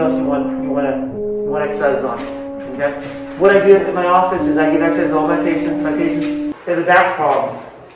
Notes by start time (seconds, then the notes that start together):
0.00 C4
1.12 G#3
2.18 C#4
4.36 D4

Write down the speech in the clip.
else you want you want to you want exercises on. Okay. What I do in my office is I give exercises to all my patients. My patients they have a back problem.